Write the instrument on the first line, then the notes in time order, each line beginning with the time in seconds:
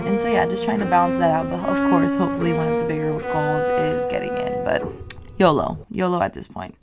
double bass
0.00 A#3
0.81 C4
1.61 C#4
2.42 A#3
3.21 B3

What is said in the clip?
And so, yeah, just trying to balance that out. But of course, hopefully, one of the bigger goals is getting in. But YOLO, YOLO at this point.